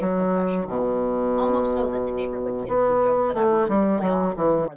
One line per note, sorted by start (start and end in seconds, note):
0.00 0.67 F#3
0.67 2.67 B2
2.68 3.34 B3
3.34 3.67 A3
3.68 4.01 G3
4.01 4.34 F#3
4.35 4.68 E3